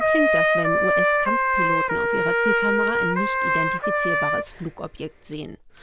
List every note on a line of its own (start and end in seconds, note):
0.00 0.64 D#5
0.64 1.25 D5
1.25 1.88 C5
1.88 3.15 A#4
3.15 3.79 C5
3.82 4.46 D5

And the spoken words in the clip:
klingt das, wenn US-Kampfpiloten auf ihrer Zielkamera ein nicht identifizierbares Flugobjekt sehen.